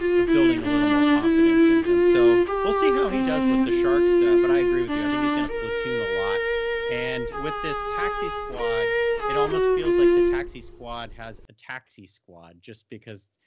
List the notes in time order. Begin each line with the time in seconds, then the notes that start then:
0.00 F4
0.27 E4
0.64 D4
1.22 E4
1.85 F4
2.47 G4
3.09 C4
3.67 F4
4.87 D4
5.49 A#4
7.32 G#4
8.59 A#4
9.19 G#4
9.51 F#4
9.84 F4